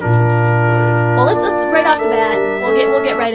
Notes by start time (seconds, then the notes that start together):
0.00 A#2 D4 F4 A#4
1.33 A#3 D5
1.97 A3 A#4 E5
2.33 G3
2.64 A3 C#4 A4